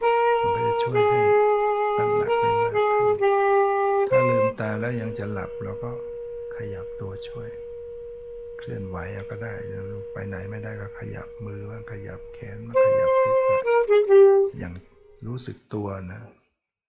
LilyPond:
\new Staff \with { instrumentName = "saxophone" } { \time 4/4 \tempo 4 = 132 ais'2 gis'2~ | gis'4 ais'4 gis'4 g'4~ | g'4 c''4 ais'2~ | ais'1~ |
ais'1~ | ais'1~ | ais'1 | c''2 ais'8 gis'8 g'4 | }